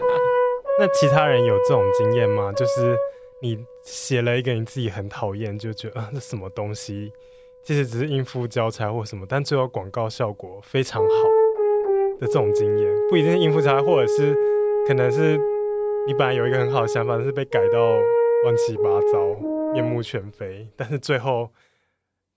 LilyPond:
\new Staff \with { instrumentName = "horn" } { \time 4/4 \tempo 4 = 96 b'4 cis''4 b'2 | cis''4 b'2.~ | b'1~ | b'1~ |
b'4. a'4 gis'8 g'8 gis'8~ | gis'1~ | gis'1 | ais'2 gis'4 dis'4 | }